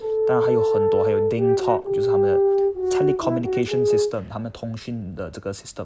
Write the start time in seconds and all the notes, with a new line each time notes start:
0.00 A4
1.37 G4
1.58 F#4
1.84 G4
2.75 F#4
3.19 E4
3.44 F#4
3.67 G#4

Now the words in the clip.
当然还有很多，还有 DingTalk，就是他们的 telecommunication system，他们通讯的这个 system。